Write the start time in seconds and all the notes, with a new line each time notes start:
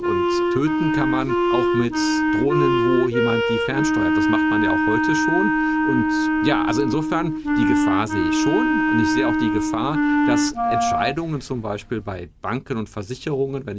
0.00 F4
0.62 D#4
1.25 F4
1.89 D#4
2.46 F4
3.11 A#4
3.70 D#4
7.42 D4
8.06 D#4
9.90 D4
10.52 A#3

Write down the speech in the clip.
Und töten kann man auch mit Drohnen, wo jemand die fernsteuert. Das macht man ja auch heute schon. Und ja, also insofern, die Gefahr sehe ich schon. Und ich sehe auch die Gefahr, dass Entscheidungen zum Beispiel bei Banken und Versicherungen, wenn